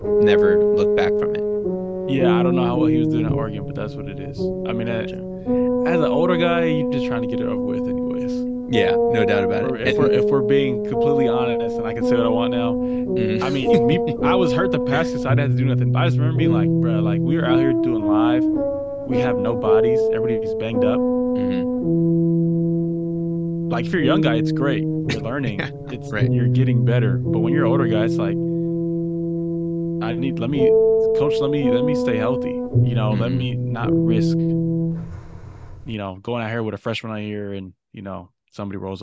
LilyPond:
\new Staff \with { instrumentName = "tuba" } { \time 4/4 \tempo 4 = 55 gis4. fis8 f8 dis8 cis4 | fis4 b2. | ais4 gis4 ais4 b4 | fis8 ais8 b4 b,4 e4 |
e'8 dis'8 cis'8 b8 a4 b4 | e2 dis4 cis4 | b,4 e2. | a4 b4 b,4 e4 | }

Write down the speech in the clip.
never looked back from it Yeah, I don't know how well he was doing at Oregon, but that's what it is. I mean, uh, Gotcha. As an older guy, you're just trying to get it over with, anyways. yeah no doubt about it if we're if we're being completely honest, and I can say what I want now, Mhm. I mean, me, I was hurt the past because I didn't have to do nothing. But I just remember being Mhm. like, bro, like we are out here doing live. We have no bodies. Everybody's banged up. Mhm. Like if you're a young guy, it's great. You're learning. it's right. you're getting better. But when you're an older guy, it's like, I need let me coach, let me let me stay healthy. You know, let Mhm. me not risk, you know, going out here with a freshman on here and, you know, somebody rolls